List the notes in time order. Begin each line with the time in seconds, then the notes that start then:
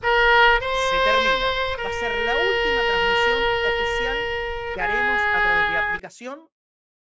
0.02 A#4
0.61 C5
1.77 A#4
4.79 G#4